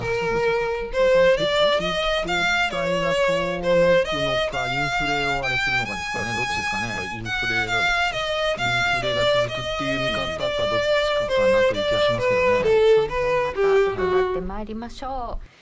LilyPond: \new Staff \with { instrumentName = "violin" } { \time 4/4 \tempo 4 = 133 ais'2 c''4 d''4 | dis''4 f''4 cis''2 | c''4 dis''4 f''2 | g''4 gis''2. |
fis''4 f''4 dis''4 f''4 | d''4 dis''2 d''4~ | d''4 c''4 d''4 b'4 | a'4 b'4 g'4 fis'4 | }